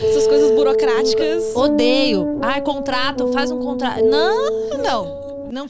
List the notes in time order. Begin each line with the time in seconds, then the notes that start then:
0.00 A3
1.57 D4
2.37 C#4
3.15 B3
3.95 A3
4.72 C#4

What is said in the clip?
Essas coisas burocráticas. Odeio. Ai, contrato, faz um contrato. Não, não. Não,